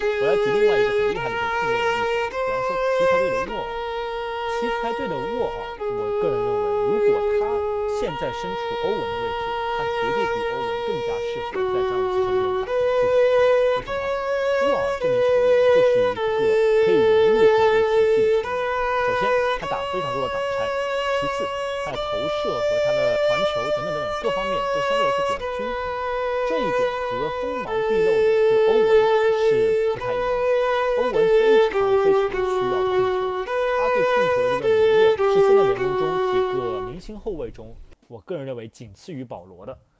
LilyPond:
\new Staff \with { instrumentName = "violin" } { \time 4/4 \tempo 4 = 52 gis'4 ais'4 c''4 ais'4~ | ais'4 gis'2 ais'4~ | ais'2 fis'4 b'4 | cis''4 b'4 a'2 |
b'4 cis''2 d''4~ | d''4 cis''4 b'2 | a'2 b'4 a'8 g'8 | fis'4 b'4 a'8 g'8 fis'4 | }